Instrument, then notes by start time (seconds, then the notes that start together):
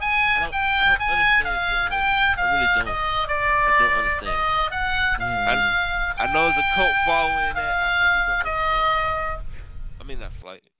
oboe
0.00 G#5
0.52 G5
0.99 G#5
1.44 F5
1.90 G5
2.36 F5
2.85 D#5
3.27 D5
4.24 D#5
4.71 F#5
5.19 F5
6.17 G5
7.54 F5
8.44 D#5